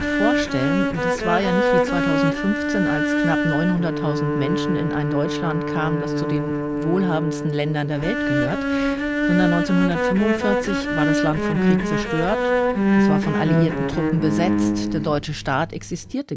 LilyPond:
\new Staff \with { instrumentName = "cello" } { \time 4/4 \tempo 4 = 127 d'4 cis'4 b8 a8 b4 | cis'4 d'2. | d1~ | d1~ |
d4 d'4 cis'4 d'4~ | d'8 cis'8 b8 a8 b8 cis'8 d'4 | gis8 fis8 gis8 ais8 b4 g4 | gis8 e8 cis8 dis8 gis,2 | }